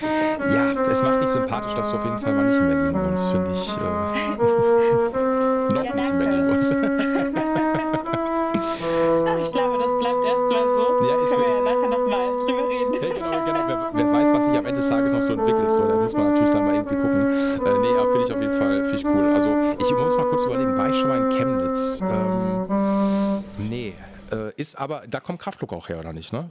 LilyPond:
\new Staff \with { instrumentName = "bassoon" } { \time 4/4 \tempo 4 = 82 dis'8 cis'8 c'4 gis4 cis'4 | fis4 gis4 ais4 c'4 | cis'2 dis'4 e'4 | e4 b2.~ |
b2 e'4 d'4 | cis'4 a4 d'4 cis'4 | b4 cis'4 d'4 b4 | c'2 fis4 g4 | }